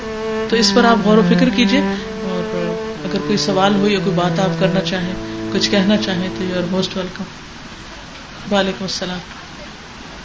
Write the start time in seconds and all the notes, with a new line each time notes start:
0.00 A3
0.50 G3
0.98 F3
1.49 G3
1.97 A3
2.95 D3
3.95 E3
4.91 A2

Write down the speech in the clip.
تو اس پر آپ غور و فکر کیجیے اور اگر کوئی سوال ہو یا کوئی بات آپ کرنا چاہیں، کچھ کہنا چاہیں تو یو آر موسٹ ویلکم وعلیکم السلام۔